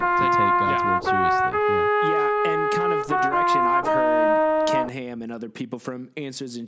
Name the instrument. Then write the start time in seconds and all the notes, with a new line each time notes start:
trombone
0.00 F4
1.05 F#4
1.52 G#4
3.09 F#4
3.32 F4
3.85 D#4